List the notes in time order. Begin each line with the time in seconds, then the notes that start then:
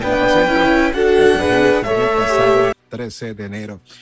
0.00 B3 D4 B4 G5
0.46 C#4 E4
0.93 D4 F#4 A4 F#5
1.38 G#4 B4
1.83 A3 A4 C#5 E5
2.27 G4